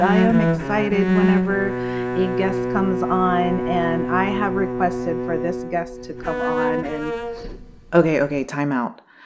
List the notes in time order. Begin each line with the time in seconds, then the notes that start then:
0.00 F#3
0.30 E3
0.61 C#3
0.90 F#3
1.48 B2
6.25 B3
6.84 A#3